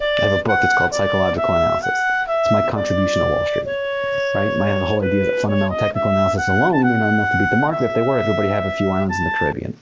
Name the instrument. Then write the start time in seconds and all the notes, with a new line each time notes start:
clarinet
0.00 D5
0.47 F#5
0.91 D5
1.36 E5
1.82 F#5
2.26 E5
2.74 D5
3.65 C#5
5.01 B4
5.47 C#5
5.69 D#5
5.94 E5
6.37 F#5
6.72 A5
6.82 F#5
7.70 E5
9.08 A5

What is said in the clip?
I have a book, it's called Psychological Analysis. It's my contribution to Wall Street. Right? My whole idea is that fundamental technical analysis alone are not enough to beat the market. If they were, everybody have a few islands in the Caribbean.